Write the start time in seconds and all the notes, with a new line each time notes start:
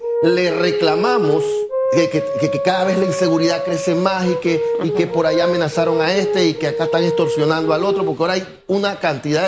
0.00 A#4
0.45 G#4
1.69 C5
2.10 C#5
4.22 B4
4.44 A#4
4.85 G#4
5.09 A#4
5.24 C5
5.71 A#4
6.11 G#4
6.54 A#4
7.59 G#4
7.76 G4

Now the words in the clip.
le reclamamos que, cada vez la inseguridad crece más y que, y que por allá amenazaron a este y que acá están extorsionando al otro, porque ahora hay una cantidad